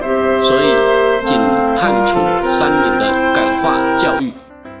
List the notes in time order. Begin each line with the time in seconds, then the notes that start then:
0.00 C4 G4 C5 E5
0.61 A#3
1.20 A3 C4 F5
1.80 G3 F4 A#4
2.12 F3 A4
2.41 C4 A#4 G5
3.01 E4 C5
3.60 C3 A#4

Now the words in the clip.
所以仅判处三年的感化教育。